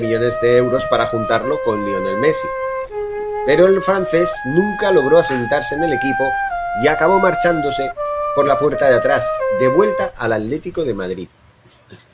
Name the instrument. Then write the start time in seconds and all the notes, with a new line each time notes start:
flute
0.00 D#5
1.42 C5
2.89 G#4
3.61 C#5
3.96 D#5
4.32 G#5
5.77 G5
6.49 F5
7.96 D5
8.70 D#5
9.39 C5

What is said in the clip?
millones de euros para juntarlo con Lionel Messi. Pero el francés nunca logró asentarse en el equipo y acabó marchándose por la puerta de atrás, de vuelta al Atlético de Madrid.